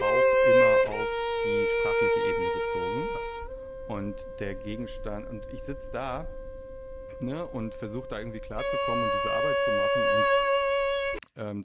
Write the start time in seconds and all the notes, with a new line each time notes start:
0.00 C5
0.91 A#4
3.47 C5
8.59 C#5